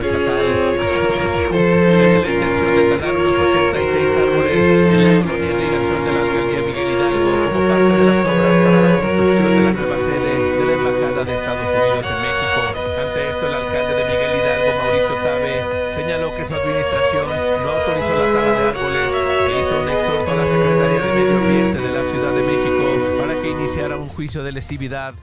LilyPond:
<<
  \new Staff \with { instrumentName = "violin" } { \time 4/4 \tempo 4 = 80 cis''2 c''4 ais'4 | cis''4 c''2 ais'4~ | ais'4 cis''2.~ | cis''4 b'2 dis''4 |
fis''4 dis''2.~ | dis''2 cis''4 dis''4 | e''4 fis''8 e''8 dis''4 cis''4~ | cis''4 b'2. | }
  \new Staff \with { instrumentName = "violin" } { \time 4/4 gis'4 ais'4 a'4 f'4 | ais'2 a'4 f'4~ | f'4 ais'2 b'4 | ais'4 fis'2 b'4 |
cis''4 b'2.~ | b'2 cis''4 b'4~ | b'4 cis''4. b'4. | ais'4 fis'2. | }
  \new Staff \with { instrumentName = "viola" } { \time 4/4 f'2~ f'8 dis'8 cis'4 | f'4 fis'4 f'8 dis'8 cis'4~ | cis'4 f'4 fis'4 gis'4 | fis'8 e'8 dis'2 fis'4~ |
fis'1~ | fis'1 | gis'4 fis'4. gis'16 a'16 gis'4 | fis'8 e'8 dis'2. | }
  \new Staff \with { instrumentName = "cello" } { \time 4/4 cis'8 c'8 ais4 f4 ais,4 | ais4 dis4 f4 ais,4~ | ais,4 ais8 gis8 fis4 f4 | fis4 b,2 b4 |
ais4 b2.~ | b2 ais4 b8 ais8 | gis4 ais4 b4 e4 | fis4 b,2. | }
>>